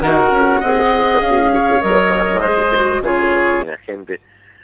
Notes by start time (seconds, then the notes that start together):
0.00 D#4 F#4 A#4 F#5
0.31 C#4
0.60 C4 G#4 D#5
1.21 C#4 F5
1.54 C#5
1.80 F#3 A#4 D#5
2.40 G#3 G#4 C5
2.74 F#4
3.01 C#3 F4 G#4 C#5